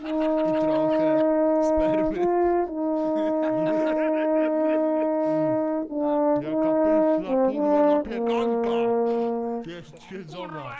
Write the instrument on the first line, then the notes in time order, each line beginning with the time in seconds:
horn
0.00 D#4
2.14 F4
2.66 D#4
5.89 D4
6.42 D#4
7.26 C4
7.52 D4
8.06 A#3